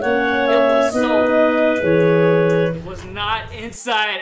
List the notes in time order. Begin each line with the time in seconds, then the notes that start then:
0.00 A#3 C#4 C#5 F#5
0.46 E5
0.90 B3 D#4 B4 D#5
1.80 E3 G#4 C#5